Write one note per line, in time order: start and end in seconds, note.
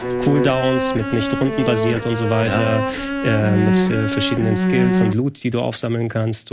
0.00 0.49 B2
0.49 0.98 C4
0.99 1.45 C#4
1.45 1.94 A3
1.98 2.46 A#3
2.46 2.94 C4
2.96 3.42 C#4
3.42 3.90 F#3
3.90 4.38 C#4
4.40 5.13 F#3